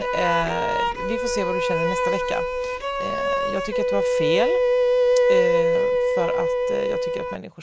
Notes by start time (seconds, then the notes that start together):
0.00 B4
0.48 A#4
0.95 B4
2.80 C#5
3.70 B4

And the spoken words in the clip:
eh, vi får se vad du känner nästa vecka. Eh, jag tycker att du har fel. Eh, för att eh, jag tycker att människor